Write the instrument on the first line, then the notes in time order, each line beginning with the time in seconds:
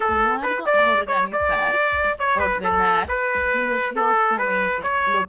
trumpet
0.00 A4
0.42 B4
0.65 D5
1.07 C#5
1.32 D5
2.18 C#5
2.39 B4
2.63 A4
3.08 B4
3.95 A4
4.38 B4
4.82 C#5